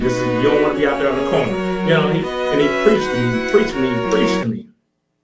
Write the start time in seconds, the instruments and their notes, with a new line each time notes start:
0.00 cello B3, viola D#4, violin F#4 B4
0.71 cello A#3, viola C#4, violin C#5
1.12 violin G#4
1.48 cello F#3, viola F#4, violin A#4
2.22 cello B3, violin B4 D#5
2.59 cello C#4, violin E5
2.98 cello D#4, violin F#5
3.32 cello E4
3.71 cello F#4, violin A#4 C#5
4.04 cello F#3, viola E4